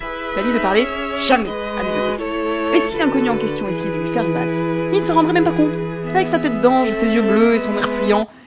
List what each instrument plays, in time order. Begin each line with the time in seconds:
0.00 cello E4, viola G#4, violin B4 E5
0.39 cello D#4
0.71 cello C#4, violin C#5
1.44 cello G#3, violin B4 D#5
1.84 viola F#4
2.18 cello A3, viola E4, violin A4 C#5
2.91 cello D3, viola F#4, violin B4
3.66 cello E3, viola E4, violin G#4
6.03 viola B3, violin E5
6.75 cello A3, viola C4, violin A4
7.49 cello G#3, viola B3, violin B4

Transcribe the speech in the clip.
Cali ne parlait jamais à des inconnus. Et si l'inconnu en question essayait de lui faire du mal? Il ne se rendrait même pas compte. Avec sa tête d'ange, ses yeux bleus et son air fuyant,